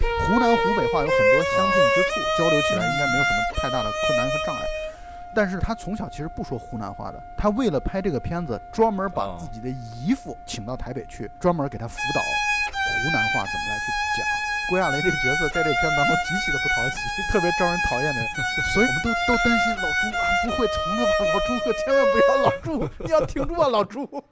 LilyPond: \new Staff \with { instrumentName = "violin" } { \time 4/4 \tempo 4 = 85 ais'4. c''8 cis''4 dis''4 | f''4 dis''2 f''4~ | f''1~ | f''1~ |
f''4 gis''4 g''4 gis''4~ | gis''4 fis''4 f''4 fis''4 | gis''2 fis''4 f''4 | fis''8 f''8 dis''2 cis''4 | }